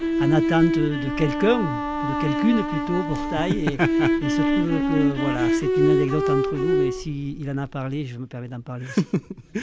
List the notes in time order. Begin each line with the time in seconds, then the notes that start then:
0.00 E4
0.90 D4
3.79 E4
4.21 D4
4.68 C#4
5.16 D4
5.38 E4
5.61 F#4
6.08 G4
6.55 F#4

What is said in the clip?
en attente de quelqu'un, de quelqu'une plutôt, portail. Et, et, il se trouve que voilà, c'est une anecdote entre nous, mais s'il en a parlé, je me permets d'en parler aussi.